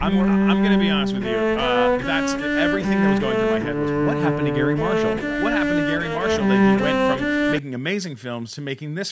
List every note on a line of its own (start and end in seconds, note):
0.01 1.21 G3
1.23 1.59 A3
1.59 1.99 B3
2.02 2.39 C#4
2.39 2.79 D4
2.83 3.21 G3
3.21 3.61 A3
3.62 4.77 D3
4.77 5.17 A3
5.20 6.00 D4
6.01 6.21 A#3
6.21 6.39 A3
6.39 6.79 G3
6.79 7.18 C4
7.18 7.58 D4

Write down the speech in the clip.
I'm Or- I'm gonna be honest with you. Uh, that's everything that was going through my head was what happened to Garry Marshall. Right. What happened to Garry Marshall that he went from making amazing films to making this